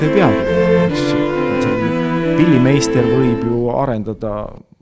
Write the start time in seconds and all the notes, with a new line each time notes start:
0.00 A3 C4 E4 C5
0.46 F3 A3 A4
0.88 D3 D4 F4 B4
1.34 C4
1.78 E3 B3 E4
2.24 D4
2.67 A2 C4 A4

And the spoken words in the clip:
ta ei peagi olema, üks mm -hmm. selline pillimeister võib ju arendada